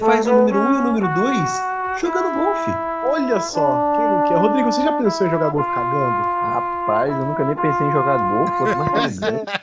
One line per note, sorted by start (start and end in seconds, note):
0.00 0.25 A3
0.25 0.50 B3
0.50 1.00 C#4
1.02 2.02 F#4
2.03 3.53 E4
3.53 5.04 D4
5.04 5.54 E4
5.57 7.07 F4
7.07 7.57 E4
7.57 9.08 F4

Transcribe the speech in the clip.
faz o número 1 um e o número 2 jogando golfe. Olha só, quem não quer? Rodrigo, você já pensou em jogar golfe cagando? Rapaz, eu nunca nem pensei em jogar golfe, Pois cagando.